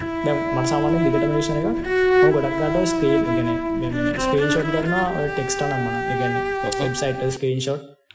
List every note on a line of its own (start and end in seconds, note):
0.00 1.84 E4
1.84 2.30 F#4
2.30 3.91 E4
3.92 4.15 D4
4.16 4.38 C4
4.38 4.61 D4
4.61 4.84 E4
4.86 5.06 F4
5.06 7.37 G4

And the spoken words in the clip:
දැන් මට සාමාන්‍යයෙන් දිගටම යුසන එක මම ගොඩක්කාට ස්ක්‍රීන් ගැන මේ ස්ක්‍රීන් ෂොට් කරනවා ඔය ටෙක්ස්ට නම්මන එකන්නේ වෙබ්සයිට ස්ක්‍රීන් ෂොට්.